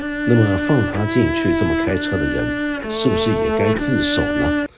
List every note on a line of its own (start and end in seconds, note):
0.00 0.94 D4
0.97 1.88 E4
1.88 2.82 D4
2.83 3.77 A3
3.78 4.66 D4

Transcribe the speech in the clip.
那么放他进去这么开车的人，是不是也该自首呢？